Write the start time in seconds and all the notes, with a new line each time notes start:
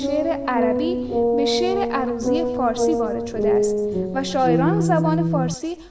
0.00 C#4
0.53 B3
1.11 A#3
2.23 B3
2.76 A#3
3.36 G#3
3.92 F#3
4.42 E3